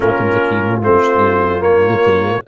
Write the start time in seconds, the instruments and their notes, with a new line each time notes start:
0.00 tuba A#3, trombone C#4, horn F4, trumpet A#4
0.81 tuba A3, trombone C4, trumpet C5
1.59 trombone A#3, tuba A#3, trumpet C#5